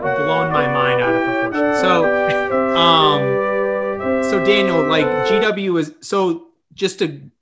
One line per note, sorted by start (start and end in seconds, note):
0.00 0.50 A#3
0.00 1.01 F#4
0.00 0.51 C#5
0.00 0.50 F#5
0.50 1.04 B3
0.50 1.25 B4
0.50 0.99 D5
1.00 1.51 E4
1.00 1.52 G4
1.00 1.50 G5
1.25 1.50 C#5
1.50 1.76 D4
1.50 2.00 A4
1.50 2.47 D5
1.50 2.00 F#5
1.76 2.00 C4
2.00 2.50 B3
2.00 4.98 G4
2.00 2.50 G5
2.47 2.98 C4
2.47 2.97 C5
2.47 3.00 E5
2.98 3.97 G3
2.98 3.98 B4
2.98 3.98 D5
3.98 4.98 C4
3.98 5.45 C5
3.98 4.98 E5
4.98 5.22 B3
4.98 5.45 A4
4.98 5.45 F#5
5.26 5.45 A3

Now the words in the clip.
blown my mind out of proportion. So, um, so Daniel, like GW is so just to